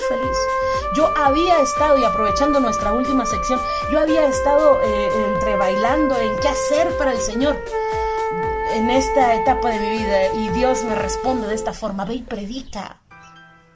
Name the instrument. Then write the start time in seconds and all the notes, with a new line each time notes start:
flute
0.00 C5
0.80 D5
4.07 C5
7.30 A#4
7.70 A4